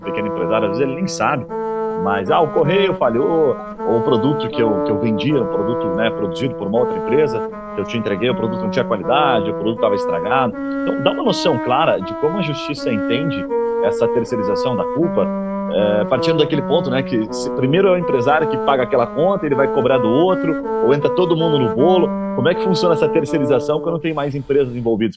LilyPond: \new Staff \with { instrumentName = "bassoon" } { \time 4/4 \tempo 4 = 80 e2 a4 gis8 fis8 | gis4 a4 d4 e4~ | e4 a4 gis4 fis4 | e4 b4 cis'4 dis'4 |
e'4 cis'4 ais4 b4 | g4 fis8 e8 fis4 b,4 | b8 a8 gis4 a8 b8 cis'8 a8 | b8 a8 g4 a4 d4 | }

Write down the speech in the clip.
pequeno empresário, às vezes ele nem sabe, mas, ah, o correio falhou, ou o produto que eu, que eu vendia, um produto né, produzido por uma outra empresa, que eu te entreguei, o produto não tinha qualidade, o produto estava estragado. Então, dá uma noção clara de como a justiça entende essa terceirização da culpa, é, partindo daquele ponto, né, que primeiro é o empresário que paga aquela conta, ele vai cobrar do outro, ou entra todo mundo no bolo. Como é que funciona essa terceirização quando tem mais empresas envolvidas?